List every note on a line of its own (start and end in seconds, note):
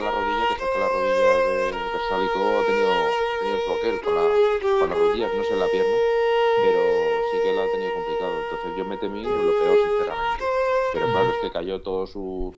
0.00 0.58 A#4
0.59 1.72 C5
1.72 4.02 A#4
4.03 4.60 G#4
4.61 4.90 G4
4.92 5.19 G#4
5.19 9.23 A#4
9.23 10.09 G#4
10.09 10.38 A#4
10.39 10.94 C5
10.94 11.52 A#4